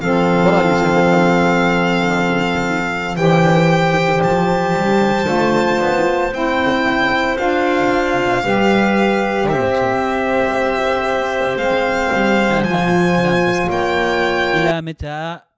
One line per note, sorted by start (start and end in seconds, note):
0.00 3.16 F3
0.00 3.16 C4
0.00 3.17 A4
0.00 3.16 F5
3.16 4.21 E3
3.16 5.24 G4
3.16 8.44 C5
3.16 4.21 G5
4.23 4.74 F3
4.23 6.33 A5
4.74 5.27 G3
5.24 5.79 A3
5.24 6.29 F4
5.79 6.31 B3
6.31 7.36 C4
6.31 7.37 E4
6.31 7.37 G5
7.37 8.43 D4
7.37 8.42 F4
7.37 9.48 F5
8.43 9.48 G3
8.43 11.59 G4
8.43 9.49 B4
9.49 11.57 C4
9.49 13.68 C5
9.49 11.57 E5
11.57 12.10 G#3
11.57 12.64 C4
11.57 12.62 F5
12.12 12.62 G3
12.62 13.68 F3
12.62 14.71 F4
12.62 13.68 G#5
13.68 14.71 A#3
13.68 14.71 C#5
13.68 14.71 G5